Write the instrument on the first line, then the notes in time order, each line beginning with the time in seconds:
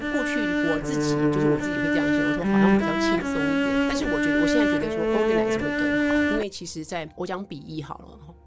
cello
0.00 D4
0.81 D3
1.59 D4
2.43 G3
2.80 E4
3.21 C#4
4.04 D4
4.81 A3
5.60 D4